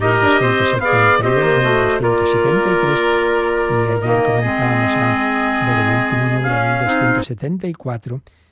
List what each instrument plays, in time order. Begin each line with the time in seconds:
0.00 bassoon D#4, clarinet G4, oboe A#4, trumpet D#5
0.22 bassoon D4
0.40 bassoon C4, oboe C5
0.79 bassoon B3, clarinet G#4, oboe D5, trumpet F5
1.21 bassoon C4, clarinet G4, oboe C5, trumpet D#5
1.41 bassoon A#3
1.61 bassoon A3, clarinet F#4
2.00 bassoon A#3, clarinet F4, oboe A#4, trumpet D5
4.00 bassoon D#3, clarinet A#3, trumpet D#5
4.40 bassoon G#3, clarinet C4, oboe G#4
6.42 clarinet C#4, bassoon C#4, trumpet F5
6.84 bassoon C4, clarinet D#4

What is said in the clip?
1272, 1273 y ayer comenzábamos a ver el último número 1274